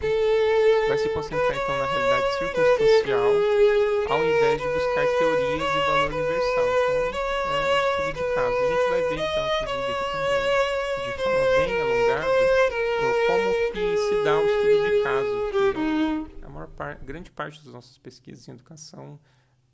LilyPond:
\new Staff \with { instrumentName = "violin" } { \time 4/4 \tempo 4 = 118 a'2~ a'8 b'8 cis''4~ | cis''4 b'8 a'8 gis'2 | ais'4 b'2 cis''4 | b'2 cis''2 |
b'2 dis''4 cis''4~ | cis''2 c''4 ais'4 | c''4 ais'2 gis'4~ | gis'2~ gis'8 g'8 dis'4 | }